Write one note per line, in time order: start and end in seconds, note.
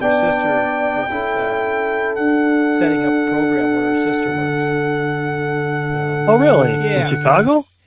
0.00 1.07 B3
0.00 1.09 D4
0.00 1.08 D5
0.00 2.15 G5
1.10 2.17 C#4
1.10 2.17 E4
1.10 7.48 A4
2.15 4.26 D4
2.15 7.48 D4
2.15 7.48 F#5
4.26 7.48 D3